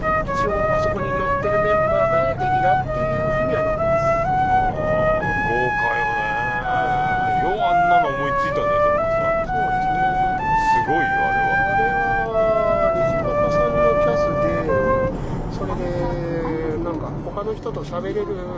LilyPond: \new Staff \with { instrumentName = "flute" } { \time 4/4 \tempo 4 = 127 dis''8 cis''8 dis''4 cis''4 dis''4 | e''4 fis''4 dis''2 | e''4 fis''4 dis''4 gis''4~ | gis''2 fis''2 |
f''4 cis''4 d''4 e''4 | fis''2 a''4 g''4~ | g''2 e''2 | d''2. c''4 | }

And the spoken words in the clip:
一応あそこに載ってるメンバーがレギュラーっていうふうにはなってます。あー豪華よね。ようあんなの思いついたねと思ってさ。そうですね。すごいよあれは。あれは虹パパさんのキャスでそれでなんか他の人と喋れる